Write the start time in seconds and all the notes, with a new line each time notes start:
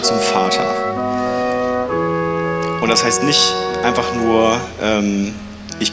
0.00 A#3 F#4 C#5 E5
0.94 B3 B4 D#5
1.87 E3 G#4 C#5
2.82 F#3 F#4 A#4